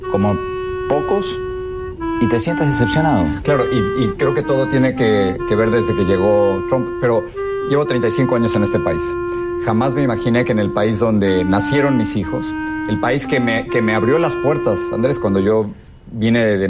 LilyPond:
\new Staff \with { instrumentName = "clarinet" } { \time 4/4 \tempo 4 = 123 fis'1 | e'4 d'2 g'4~ | g'8 f'8 dis'4 c'4 f'4~ | f'2. g'4 |
f'1~ | f'2. d'4~ | d'4 dis'2 c'4 | f'1 | }